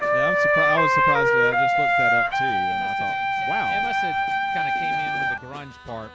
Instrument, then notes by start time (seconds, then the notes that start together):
trumpet
0.00 D5
0.77 C5
1.14 A#4
1.52 F5
2.31 G5